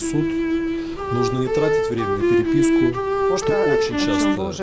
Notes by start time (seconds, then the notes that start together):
0.01 E4
0.96 G4
1.46 A4
1.98 G4
2.20 F4
2.44 E4
2.93 G4
3.41 A4
3.90 D4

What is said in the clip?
суд, нужно не тратить время на переписку, Вот что о- очень о часто